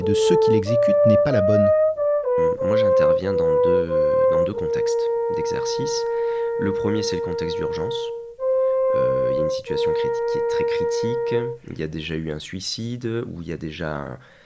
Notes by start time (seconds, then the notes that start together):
0.00 A4
0.65 D5
1.29 D#5
1.96 D5
2.24 B4
2.57 C5
3.23 B4
3.87 C5
4.53 A#4
8.38 C5
9.66 A#4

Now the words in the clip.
et de ceux qui l'exécutent n'est pas la bonne? Moi, j'interviens dans deux, dans deux contextes d'exercice. Le premier, c'est le contexte d'urgence. Euh, il y a une situation qui est très critique, il y a déjà eu un suicide, ou il y a déjà